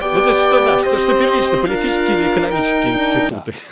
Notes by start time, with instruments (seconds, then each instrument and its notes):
0.00 cello B3, horn G4, flute D5, oboe G5
0.82 cello C4, flute C5, oboe D#5
1.64 cello D4, horn F4, flute A#4, oboe F5
2.49 cello D#4, horn D#4, oboe G5
2.91 horn D4